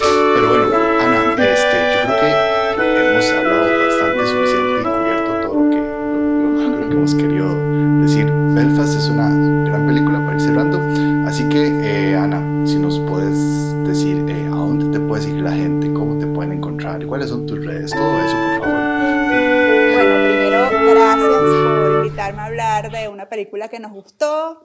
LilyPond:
<<
  \new Staff \with { instrumentName = "trumpet" } { \time 4/4 \tempo 4 = 87 d''4 e''4 g''2 | fis''4 e''4 d''4 e''4 | fis''1~ | fis''1~ |
fis''1~ | fis''1~ | fis''2 a''4 fis''4~ | fis''4 e''4.~ e''16 d''4~ d''16 | }
  \new Staff \with { instrumentName = "clarinet" } { \time 4/4 a'2 d''4 e''4 | b'2. a'4~ | a'1~ | a'1~ |
a'1~ | a'1~ | a'1 | b'2 a'2 | }
  \new Staff \with { instrumentName = "clarinet" } { \time 4/4 fis'4 e'4 b'4 a'4~ | a'4 gis'4 fis'4 e'4 | d'1~ | d'1~ |
d'1~ | d'1~ | d'2 e'4 d'4~ | d'2 cis'4 fis'4 | }
  \new Staff \with { instrumentName = "tuba" } { \time 4/4 d'4 cis'4 b4 cis'4 | dis'4 e'4 b4 cis'4 | d'2 d2~ | d1~ |
d1~ | d1~ | d2 cis'4 d'8 cis'8 | b8 a8 g4 a4 d4 | }
>>